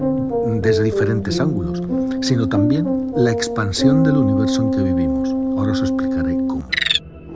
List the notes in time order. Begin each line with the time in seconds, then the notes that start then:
0.00 C4
0.30 A#3
0.62 A3
0.91 G3
1.28 F3
1.89 C4
2.52 D4
2.84 C4
3.12 A#3
3.78 C4